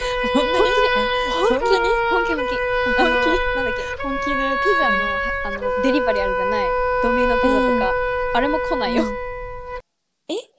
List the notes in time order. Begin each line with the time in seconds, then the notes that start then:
0.00 B4
1.60 A#4
2.36 B4
3.98 C#5
5.61 B4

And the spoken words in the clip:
本当に？本当に？あ本気？本気？本気。なんだっけ？本気でピザのはあのデリバリーあるじゃない？ドミノピザとか、あれも来ないよ、うん。え